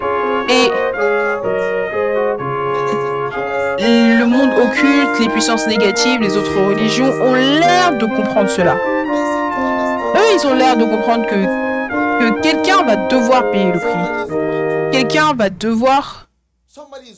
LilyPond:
<<
  \new Staff \with { instrumentName = "trumpet" } { \time 4/4 \tempo 4 = 126 cis''4. dis''8 f''4 dis''4~ | dis''4 cis''2 f''4 | g''4 gis''4 f''4 g''4 | f''4 dis''2. |
g''2 a''4 ais''4 | a''4 ais''4 g''2 | gis''4 f''4 g''2 | f''2 dis''2 | }
  \new Staff \with { instrumentName = "horn" } { \time 4/4 gis'4 ais'8 c''8 cis''2 | c''4 gis'2 cis''4~ | cis''4 c''4 ais'2~ | ais'1 |
d''4 dis''8 d''8 c''4 d''4 | dis''4 d''4 ais'2 | c''4 ais'2 c''4~ | c''4 ais'8 gis'8 g'2 | }
  \new Staff \with { instrumentName = "trombone" } { \time 4/4 f'4 fis'4 gis'4 ais'4 | gis'8 fis'8 f'2 gis'4 | ais'4 dis'4 f'4. dis'8~ | dis'8 d'8 g'2.~ |
g'4 c''8 ais'8 a'8 g'8 f'4~ | f'2 dis'2~ | dis'4 f'4 dis'2~ | dis'4 d'4 ais2 | }
  \new Staff \with { instrumentName = "tuba" } { \time 4/4 cis'8 c'8 ais4 gis4 fis4 | gis4 cis2 cis'4 | ais4 c'4 d'4 dis'4 | ais4 dis2. |
b4 c'4 f'8 dis'8 d'4 | c'4 ais4 dis'4 cis'4 | c'4 d'4 dis'8 d'8 c'8 ais8 | gis4 ais4 dis2 | }
>>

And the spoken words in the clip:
Et le monde occulte, les puissances négatives, les autres religions ont l'air de comprendre cela. Eux, ils ont l'air de comprendre que, que quelqu'un va devoir payer le prix. Quelqu'un va devoir...